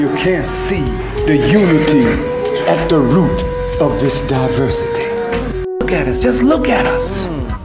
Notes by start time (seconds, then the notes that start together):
0.01 F#4
1.12 G#4
1.63 A#4
2.17 B4
4.35 A#4
5.48 F#4
6.57 B4